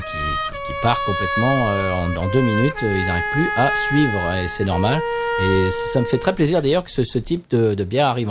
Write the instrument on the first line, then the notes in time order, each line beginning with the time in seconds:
oboe
0.00 D#5
0.52 C#5
2.20 C5
2.74 G#4
4.70 A#4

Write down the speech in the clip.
qui qui qui part complètement euh, en, en deux minutes. euh, Ils n'arrivent plus à suivre et c'est normal. Et ça me fait très plaisir d'ailleurs que ce, ce type de, de bière arrive